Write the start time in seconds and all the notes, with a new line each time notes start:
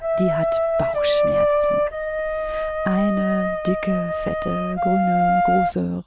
0.00 E5
0.94 D5
1.90 D#5
4.75 F5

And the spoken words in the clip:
die hat Bauchschmerzen. Eine dicke, fette, grüne, große